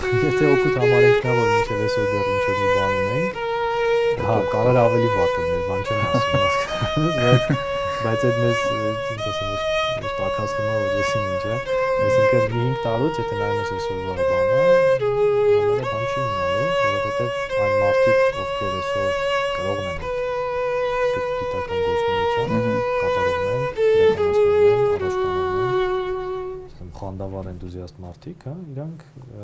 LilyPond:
\new Staff \with { instrumentName = "violin" } { \time 4/4 \tempo 4 = 72 fis'4 gis'8 ais'8 b'2 | ais'4 b'2 cis''4 | dis''4 cis''2 dis''4 | cis''2 c''4 ais'4~ |
ais'4 c''4 gis'4 cis''4~ | cis''4 c''4 cis''2 | b'2 ais'4 b'4~ | b'8 a'8 gis'4 fis'2 | }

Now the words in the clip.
եթե օգուտ համարենք նա, որ մինչև այսօր դեռ ինչ որ մի բան ունենք, հա, կարող ավելի վատ լինել, բան չեմ ասում, հասկանես, բայց բայց այդ մեզ ինձ ասեմ ոչ ոչ տակածնում է, որ եսի ինչ է, այսինքն մի 5 տարուց, եթե նայում ես այսօրվա բանը, համարյա բան չի մնալու, որովհետև այն մարտիկ, ովքեր այսօր կրողն են այդ գիտական գործնեության, կատարողն են, իրականացնողն են, առաջ տանողն են, ասեմ խանդավառ էնտուզիաստ մարդիկ, հա, իրանք